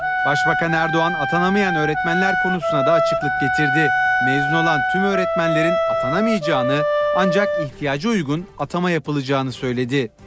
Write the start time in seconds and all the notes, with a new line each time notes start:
0.00 F#5
0.66 G5
1.93 F#5
2.60 E5
3.20 F#5
5.11 E5
6.40 D5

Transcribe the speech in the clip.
Başbakan Erdoğan atanamayan öğretmenler konusuna da açıklık getirdi. Mezun olan tüm öğretmenlerin atanamayacağını ancak ihtiyaca uygun atama yapılacağını söyledi.